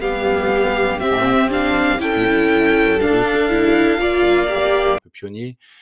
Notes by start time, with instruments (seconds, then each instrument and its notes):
0.00 viola G3, cello B3, violin G4 F5
0.99 cello C4, viola C4, violin E5
1.49 viola D4, violin F5
1.98 cello C#4, viola E4, violin A4 G5
3.00 viola D4, cello D4, violin F5
3.49 viola E4
3.98 cello A#3, viola F4, violin D5
4.48 viola G4